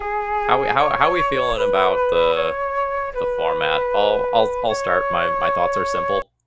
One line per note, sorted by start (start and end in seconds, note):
0.00 0.77 G#4
0.78 1.55 C#5
1.56 2.34 B4
2.35 3.13 C#5
3.13 4.68 B4
4.68 6.22 C#5